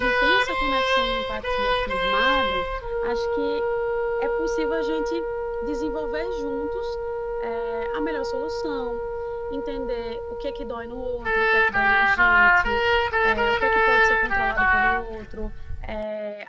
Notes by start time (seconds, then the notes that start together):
0.00 B4
0.46 C5
1.43 B4
1.89 C5
2.81 A#4
11.24 A4
11.73 G4
12.17 F4
12.63 A#4
13.11 A4
13.36 A#4
13.60 A4
14.29 G4
14.56 F#4